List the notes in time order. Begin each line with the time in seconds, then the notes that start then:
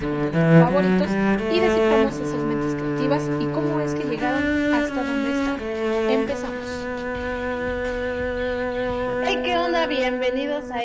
0.01 D3
0.33 E3
0.68 F#3
1.06 G3
1.38 A3
2.09 D3
4.20 D4
4.88 C#4
5.58 A3
6.29 B3